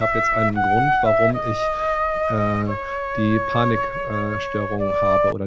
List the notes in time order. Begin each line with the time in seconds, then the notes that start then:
0.00 E5
0.54 F#5
1.05 E5
1.33 D#5
2.66 C#5
4.78 D5